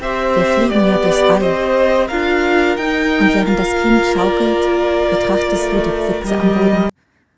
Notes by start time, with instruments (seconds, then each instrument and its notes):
0.00 cello C4, viola G4, violin C5 E5
0.69 cello B3, violin D5
1.40 cello C4, violin C5 D#5
2.07 cello D4, viola F4, violin A#4 F5
2.76 cello D#4, viola D#4, violin G5
3.45 cello A#3, viola F4, violin F5
4.17 violin D5
5.52 cello A3
6.23 cello G3, viola G4, violin D#5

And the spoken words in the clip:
Wir fliegen ja durchs All. Und während das Kind schaukelt, betrachtest du die Pfütze am Boden,